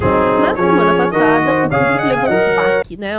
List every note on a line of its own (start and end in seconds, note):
0.00 0.57 F#3
0.00 0.58 C4
0.00 0.56 D#4
0.00 0.54 G#4
0.55 1.12 F3
0.55 1.13 C#4
0.55 1.12 G#4
0.55 1.11 C#5
1.11 1.69 D#3
1.11 1.70 F#4
1.11 1.40 A#4
1.11 1.67 D#5
1.44 1.69 C5
1.69 2.27 C#3
1.69 2.29 G#4
1.69 1.96 C#5
1.69 1.98 F5
1.96 2.10 D#5
1.96 2.12 F#5
2.12 2.25 F5
2.12 2.26 G#5
2.25 2.83 F#3
2.25 2.83 A#4
2.25 2.53 D#5
2.25 2.83 F#5
2.56 2.83 C#5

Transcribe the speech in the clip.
Na semana passada, o público levou um baque, né?